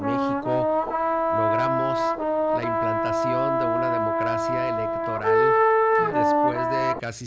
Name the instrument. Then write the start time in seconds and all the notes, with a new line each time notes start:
trombone
0.00 C#4
0.43 D#4
0.90 E4
2.18 D#4
2.61 E4
5.23 A4
6.10 D4
6.53 E4